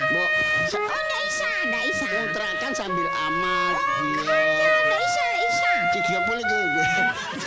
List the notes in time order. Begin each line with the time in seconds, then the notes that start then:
0.00 D#5
0.72 G#4
0.88 D#5
2.87 C#5
4.26 D#5
4.97 F5
6.42 F#5